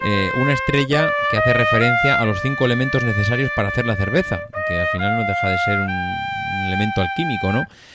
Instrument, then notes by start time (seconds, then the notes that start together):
trumpet
0.00 C5
0.91 D5
1.35 D#5
1.80 F5
2.23 D5
4.53 D#5
4.98 F5
5.87 G5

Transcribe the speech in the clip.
Eh, una estrella que hace referencia a los cinco elementos necesarios para hacer la cerveza, que al final no deja de ser un, elemento alquímico, ¿no?